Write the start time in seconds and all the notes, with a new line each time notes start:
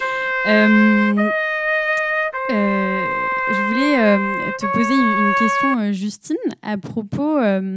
0.00 C5
1.16 D#5
2.33 C5
4.61 C#5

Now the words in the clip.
euh, euh, je voulais te poser une question, Justine, à propos